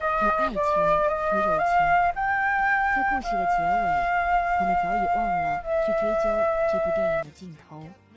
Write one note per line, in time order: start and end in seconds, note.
0.00 0.50 D#5
0.55 1.08 D5
1.08 1.58 D#5
1.58 2.12 F5
2.15 3.22 G5
3.23 5.63 F5
5.63 7.23 E5